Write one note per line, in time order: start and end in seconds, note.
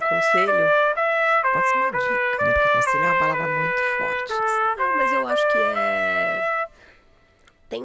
0.00 0.46 E5
0.46 0.94 D5
0.96 1.43 E5
1.43 1.91 C5
1.93 2.38 B4
2.38 2.86 D5
2.86 3.33 C5
3.33 4.29 B4
4.29 4.77 A4
4.78 5.26 C5
5.29 5.74 D5
5.74 6.70 E5